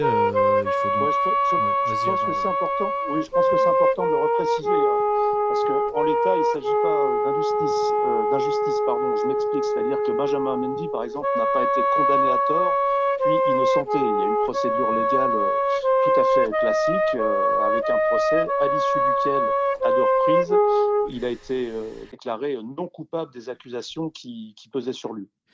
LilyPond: \new Staff \with { instrumentName = "saxophone" } { \time 4/4 \tempo 4 = 91 ais'8 c''8 cis''2.~ | cis''4 c''4 ais'4 gis'4~ | gis'4 ais'4 gis'2~ | gis'1~ |
gis'4 cis''2. | c''4 gis'4 cis''2 | c''4 dis''4 cis''4 dis''4 | cis''2 c''4 gis'4 | }